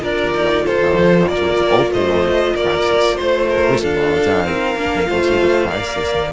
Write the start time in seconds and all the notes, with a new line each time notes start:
0.00 D4 F4 A#4 D5
0.34 D#4
0.64 F4 A4 C5
0.93 F3
1.27 A#3 A#4 D5
1.90 A3 C5 D#5
2.53 A#3 A#4 D5
3.15 A3 C5
3.49 A#4
3.80 D4 A4 F5
4.44 C4 D#4 A#4
4.75 A#3 D4
5.04 A3 F4 C5
5.68 A#3 A#4 D5